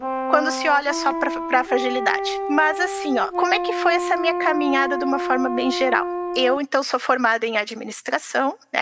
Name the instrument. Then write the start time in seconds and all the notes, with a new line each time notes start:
saxophone
0.00 C4
0.84 E4
1.66 G4
3.28 F4